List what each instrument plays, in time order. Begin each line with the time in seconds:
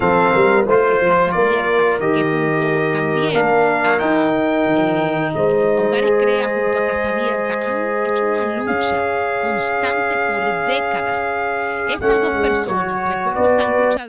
0.00 tuba F3, trombone C4, horn A4, trumpet F5
0.32 tuba G3, horn A#4
0.65 tuba A3, trombone F4, horn C5, trumpet C5
1.00 tuba F3
1.31 tuba A#3, horn A#4, trumpet D5
1.99 tuba D#3, trombone G4, trumpet D#5
3.33 tuba A#3, trombone D4, trumpet F5
3.98 trombone D#4, tuba D#4, trumpet G5
4.66 tuba D#3
5.34 tuba G#3, horn C5, trumpet D#5
6.04 trombone G#4
8.66 tuba C#4, horn C#5, trumpet F5
12.00 tuba A3, trombone C#4, trumpet F#5
12.33 tuba G#3
12.67 tuba F#3, trombone F#4, trumpet C#5
13.34 tuba B3, horn B4, trumpet D5